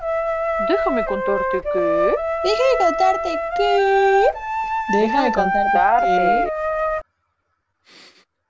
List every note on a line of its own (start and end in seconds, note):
0.00 1.06 E5
1.06 1.60 C5
1.64 2.16 D5
2.16 3.50 E5
3.50 3.77 F5
3.77 4.31 G5
4.34 5.37 A5
5.37 5.91 G5
5.91 6.45 F5
6.45 6.99 D#5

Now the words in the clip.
Déjame contarte que. Déjame contarte que... Déjame contarte que...